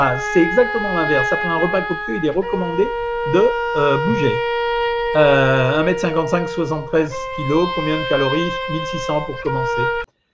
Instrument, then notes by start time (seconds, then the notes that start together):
oboe
0.00 G#4
2.41 A#4
7.10 C5
9.45 A#4